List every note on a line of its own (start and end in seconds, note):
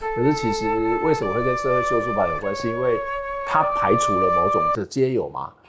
0.01 1.21 A4
1.21 2.41 D5
2.42 3.60 C#5
3.60 4.75 D5